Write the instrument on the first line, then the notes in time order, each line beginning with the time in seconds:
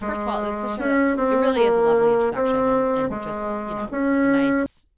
bassoon
0.01 G#3
0.78 C#4
1.16 C4
1.55 A#3
2.34 C4
3.09 G#3
3.91 C#4